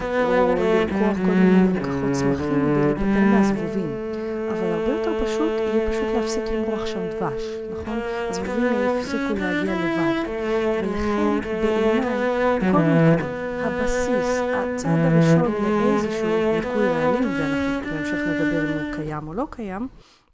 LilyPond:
\new Staff \with { instrumentName = "cello" } { \time 4/4 \tempo 4 = 101 b4 a8 g8 fis4 cis4 | d4 g4 a2~ | a1~ | a4~ a16 ais4 b4 cis'8 d'16~ |
d'16 e'4 a4 gis4 a8.~ | a16 b4 fis16 e8. b4.~ b16~ | b4 e4 gis4 a4 | b4 cis'4 d'2 | }